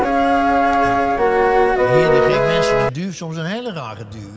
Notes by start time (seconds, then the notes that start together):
0.00 C#4 G#4 C#5 F5
1.17 A#3 F#4 F#5
1.76 B3 B4 D#5
2.02 A#3
2.30 G#3 G#4 E5